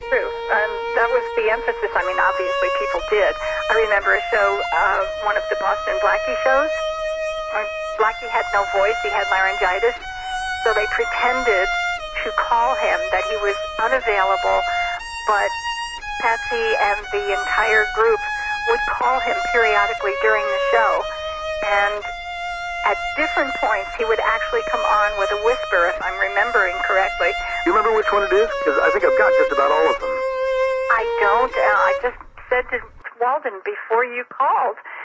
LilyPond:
\new Staff \with { instrumentName = "violin" } { \time 4/4 \tempo 4 = 60 ais'2 cis''4 dis''4 | f''4 dis''2. | f''2 fis''4 f''4 | dis''2 f''4 ais''4 |
gis''4 fis''4 gis''4 f''4 | cis''4 dis''4 f''2 | dis''2 f''2 | dis''8 cis''8 c''8 cis''8 c''4 ais'8 c''16 cis''16 | }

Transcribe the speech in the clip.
True. And that was the emphasis. I mean, obviously people did. I remember a show, uh, one of the Boston Blackie shows. Blackie had no voice. He had laryngitis. So they pretended to call him that he was unavailable, but Patsy and the entire group would call him periodically during the show. And at different points, he would actually come on with a whisper, if I'm remembering correctly. You remember which one it is? Because I think I've got just about all of them. I don't. Uh, I just said to Walden before you called